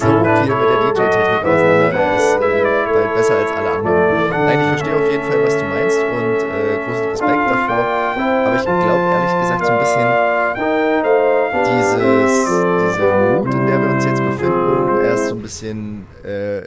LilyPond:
<<
  \new Staff \with { instrumentName = "trumpet" } { \time 4/4 \tempo 4 = 125 a'8 b'8 cis''4 dis''4 e''4 | fis''4 e''8 d''8 cis''2 | d''4 fis''4 e''2~ | e''2. f''4 |
g''2 a''2 | f''2 g''4 f''4~ | f''4 e''4 d''2 | c''2 gis'4 c''4 | }
  \new Staff \with { instrumentName = "horn" } { \time 4/4 e'4 a'2 gis'4 | b'2 a'2~ | a'1~ | a'1 |
d''4 c''2. | d''2 ais'4 c''4 | g'2 a'4 g'8 f'8 | e'2 f'4. e'8 | }
  \new Staff \with { instrumentName = "trombone" } { \time 4/4 cis'8 d'8 e'4 fis'4 b4 | d'4 e'2. | a4 d'4 cis'2~ | cis'2. f'4~ |
f'4 e'4 f'2~ | f'2 dis'2 | d'4 c'2 b4 | g2 c'2 | }
  \new Staff \with { instrumentName = "tuba" } { \time 4/4 a,4 a8 gis8 fis4 e4 | b8 a8 gis4 a2 | f8 e8 d4 a2~ | a2. d'8 c'8 |
ais4 c'4 f2 | ais2 dis'4 a4 | b4 c'4 f4 g4 | c2 f8 g8 gis4 | }
>>